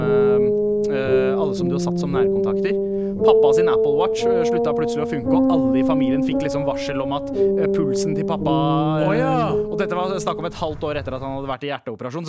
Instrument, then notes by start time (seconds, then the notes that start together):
tuba
0.00 G#3
1.06 G3
1.57 F3
2.11 G3
3.18 A3
4.19 A#3
5.24 C4
6.31 C#4
7.33 G3
8.40 D#3
9.46 G#3